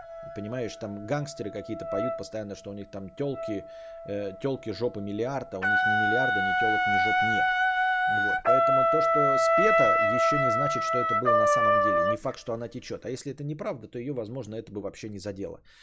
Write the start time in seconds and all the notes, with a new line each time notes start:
0.00 E5
5.62 F#5
8.45 E5
11.25 D5